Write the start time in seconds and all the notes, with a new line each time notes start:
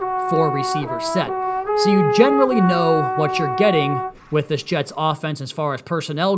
0.00 F#4
0.84 E4
1.27 F#4
1.66 G#4
2.49 F#4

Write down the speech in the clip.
four receiver set. So you generally know what you're getting with this Jets offense as far as personnel